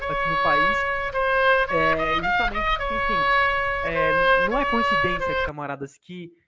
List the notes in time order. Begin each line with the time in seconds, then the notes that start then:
0.00 C#5
1.12 C5
1.67 C#5
1.98 D#5
2.22 F5
2.54 D#5
2.79 C#5
3.94 C5
4.50 C#5
5.19 C5